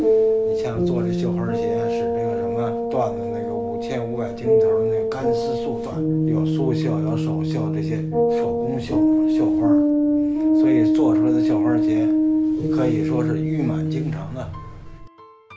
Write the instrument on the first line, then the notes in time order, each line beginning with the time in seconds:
tuba
0.00 A3
0.75 F3
1.46 A#3
4.43 A3
5.22 A#3
5.92 D#3
8.11 A#3
8.91 D#4
9.61 D4
10.34 D#4
12.60 D#3